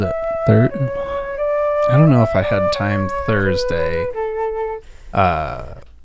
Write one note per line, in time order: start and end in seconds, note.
0.00 0.69 E5
0.69 1.37 C#5
1.37 2.06 D5
2.06 2.41 E5
2.41 2.73 D5
2.73 3.42 C#5
3.44 4.13 B4
4.13 4.82 A4